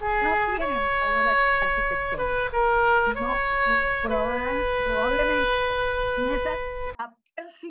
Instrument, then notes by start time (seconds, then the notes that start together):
oboe
0.00 G#4
0.60 C#5
2.17 B4
2.52 A#4
3.14 C#5
4.09 B4